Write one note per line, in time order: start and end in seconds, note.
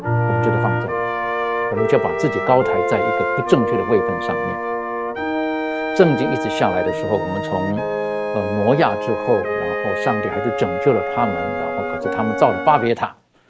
0.00 0.86 A#2
0.00 0.86 D4
0.00 0.87 F4
0.00 0.87 A#4
0.86 1.71 A#3
0.86 1.72 F4
0.86 2.58 A#4
0.86 1.73 D5
1.73 2.16 A3
1.73 2.59 G4
1.73 2.58 E5
2.16 2.58 G3
2.58 3.44 A3
2.58 5.15 F4
2.58 3.44 C5
2.58 3.44 F5
3.44 5.15 A#3
3.44 7.73 A#4
3.44 5.15 D5
5.15 9.44 D#4
5.15 6.88 D#4
5.15 6.86 G5
6.86 7.74 D#3
6.86 7.72 A#5
7.73 10.31 G#3
7.73 10.30 C5
7.73 9.44 G#5
9.44 12.01 G#4
9.44 10.30 D#5
10.31 11.16 C#4
10.31 12.89 C#5
10.31 12.02 F5
11.19 11.99 B3
11.99 12.85 A#3
11.99 12.86 C#4
11.99 12.89 F#5